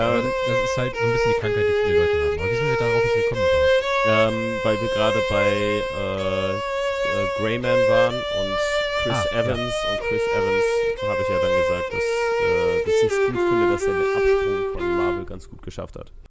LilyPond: \new Staff \with { instrumentName = "violin" } { \time 4/4 \tempo 4 = 126 c''2 ais'4 gis'4~ | gis'4 ais'2 c''4 | cis''4 c''2.~ | c''4 cis''2. |
c''4 d''2. | dis''4 ais'2 c''4~ | c''4 ais'2 a'8 g'8 | f'4 g'2 f'4 | }